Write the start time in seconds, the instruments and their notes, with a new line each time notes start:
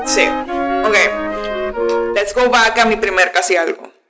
0.00 bassoon C4, clarinet D#4, oboe D#5, flute G#5
0.45 bassoon C#4, clarinet F4, oboe C#5, flute F5
0.66 clarinet F#4
0.89 bassoon G#3, clarinet G#4, flute D#5
1.12 clarinet D#4
1.30 clarinet G#4, oboe C5
1.50 clarinet F#4
1.72 bassoon A#3, clarinet F4, oboe A#4, flute C#5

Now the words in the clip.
Sí. Ok. Let's go back a mi primer casi algo.